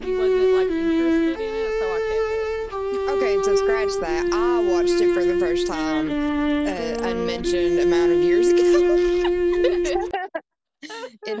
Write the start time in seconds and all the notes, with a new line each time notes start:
0.02 F#4
0.69 E4
1.35 A4
2.70 G4
4.06 F4
5.72 D#4
6.07 D4
6.77 A#3
7.44 F4